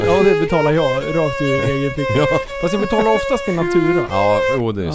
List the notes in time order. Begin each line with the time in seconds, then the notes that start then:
0.00 G#4
0.48 A#4
0.76 C5
1.00 C#5
1.96 C5
2.47 C#5
3.58 F4
4.10 C5